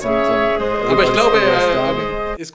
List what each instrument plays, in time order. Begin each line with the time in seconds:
0.00 bassoon C#3, clarinet G#4, oboe C#5, flute E5
0.58 bassoon G#3, oboe C5, flute D#5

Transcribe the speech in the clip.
So ein, so ein, uh, aber ich glaube, er ähm, ist